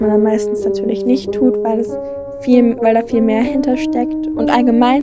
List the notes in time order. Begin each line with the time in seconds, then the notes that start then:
0.00 G#3
0.60 G3
1.26 G#3
1.88 C#4
2.50 C4
2.77 A#3
3.11 C4
3.43 D4
3.72 D#4
4.36 D4